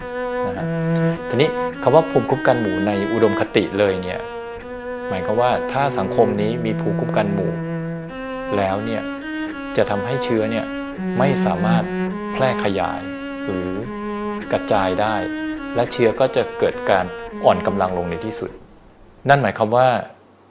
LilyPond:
\new Staff \with { instrumentName = "cello" } { \time 4/4 \tempo 4 = 104 b4 e4 b4 cis'4 | dis'4 e'4 ais2 | b2 b,4 e4~ | e2 c'4 cis'4 |
dis'8 cis'8 b4 cis'4 fis4 | f8 fis8 gis4 cis'2 | gis4 cis'4 dis'4 cis'8 b8 | ais4 b8 ais8 gis4 ais4 | }